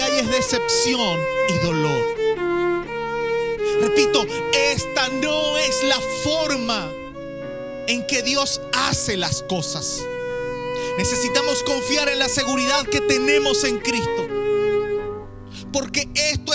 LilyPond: \new Staff \with { instrumentName = "violin" } { \time 4/4 \tempo 4 = 126 d''8 c''8 ais'4 c''4. ais'8~ | ais'8 a'8 f'4 ais'4. gis'8~ | gis'4 ais'4 c''2~ | c''2. cis''4~ |
cis''1~ | cis''4 b'2.~ | b'2 cis''4 gis'4~ | gis'4 ais'4 gis'2 | }